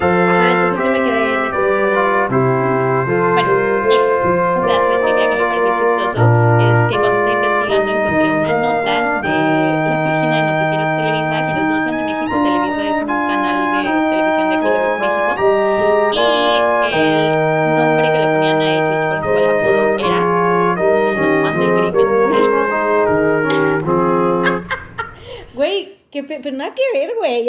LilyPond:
<<
  \new Staff \with { instrumentName = "trumpet" } { \time 4/4 \tempo 4 = 78 f''4 e''4 d''4 c''4~ | c''2 d''2 | ais'4 d''4 dis''4 f''4 | g''2.~ g''8 gis''8 |
ais''4 gis''4 g''4 gis''4 | ais''4 gis''4 g''2~ | g''4 dis''4 cis''4 dis''4~ | dis''8 cis''8 c''4 ais'4 gis'4 | }
  \new Staff \with { instrumentName = "horn" } { \time 4/4 c''2 b'4 g'4 | a'8 ais'8 c''2 ais'4 | f'4 ais'2.~ | ais'1~ |
ais'2. c''8 d''8 | dis''4 d''4 ais'2~ | ais'4 c''8 ais'8 gis'4 ais'8 g'8 | gis'8 ais'4 gis'4 g'8 f'4 | }
  \new Staff \with { instrumentName = "trombone" } { \time 4/4 a'4 g'4. f'8 e'4 | f'2~ f'8 dis'8 f'4 | d'4 f'4 dis'4. d'8 | dis'1 |
f'8 dis'8 f'4 dis'4. f'8 | g'4 f'4 dis'2~ | dis'2 f'4 dis'8 cis'8 | c'8 ais8 c'16 cis'16 dis'4 cis'8 c'4 | }
  \new Staff \with { instrumentName = "tuba" } { \time 4/4 f4 c'4 g4 c4 | f8 g8 a8 f8 ais2 | ais,4 gis4 g8 dis8 ais4 | dis2. dis'4 |
d'2 dis'4 gis4 | g8 gis8 ais4 dis2~ | dis4 gis8 g8 f4 g8 dis8 | f8 g8 gis4 dis4 f4 | }
>>